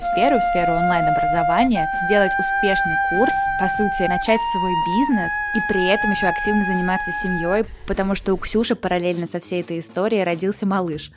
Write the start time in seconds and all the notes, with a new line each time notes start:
0.00 F5
1.73 G5
4.26 A#5
5.09 G#5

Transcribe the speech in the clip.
сферу, в сферу онлайн-образования, сделать успешный курс, по сути, начать свой бизнес и при этом еще активно заниматься семьей, потому что у Ксюши параллельно со всей этой историей родился малыш.